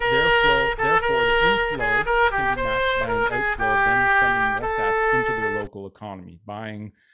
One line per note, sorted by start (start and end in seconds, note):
0.00 0.75 A#4
0.78 1.01 A4
1.01 1.78 A#4
1.79 2.04 G#4
2.05 2.31 A#4
2.31 2.56 G4
2.56 3.07 C5
3.07 3.30 A#4
3.30 3.55 G#4
3.58 4.61 G4
4.61 5.63 A4